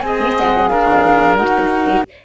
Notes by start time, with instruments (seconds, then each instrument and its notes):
0.00 cello C4, saxophone G#4, oboe D#5, flute G#5
0.37 flute F#5
0.68 cello D4, oboe A#4, flute F5
1.36 cello D#4, saxophone F#4, flute F#5